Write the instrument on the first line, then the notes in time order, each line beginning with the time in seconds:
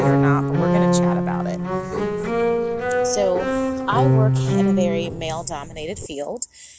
double bass
0.00 C#3
0.55 F3
1.65 F#3
1.97 G#3
2.26 A#3
2.79 B3
3.38 C4
3.92 C3
4.48 G3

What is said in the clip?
it or not, but we're going to chat about it. So, I work in a very male dominated field,